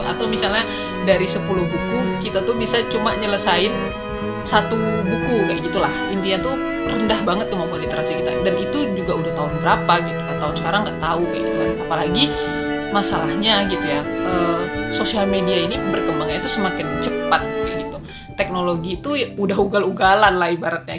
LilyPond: <<
  \new Staff \with { instrumentName = "violin" } { \time 4/4 \tempo 4 = 107 dis''2 cis''2 | dis''1 | e''4 gis''4 fis''4 e''4~ | e''4 dis''2. |
e''1 | cis''4 fis''2. | g''4 e''4 fis''4 d''4 | e''4 fis''4 e''8 d''8 e''4 | }
  \new Staff \with { instrumentName = "violin" } { \time 4/4 b'2. ais'4 | b'2~ b'8 cis''8 b'4~ | b'1 | ais'4 b'2.~ |
b'1 | a'1 | b'4 a'2 b'4 | a'2 gis'4 a'4 | }
  \new Staff \with { instrumentName = "viola" } { \time 4/4 fis'4 gis'2 fis'4~ | fis'2 gis'8 ais'8 gis'4~ | gis'4 e'4 dis'4 e'4~ | e'4 fis'2. |
gis'1 | e'4 d'2 e'4 | d'4 e'4 d'8 e'8 fis'4 | e'4 d'4 b4 cis'4 | }
  \new Staff \with { instrumentName = "cello" } { \time 4/4 b8 ais8 gis8 fis8 e4 fis4 | b,4 b8 ais8 gis8 g8 gis4 | e2 b4 cis'4~ | cis'4 b2. |
e1 | a4 d4 d'4 cis'4 | b4 cis'4 d'4 b4 | cis'4 d'2 a4 | }
>>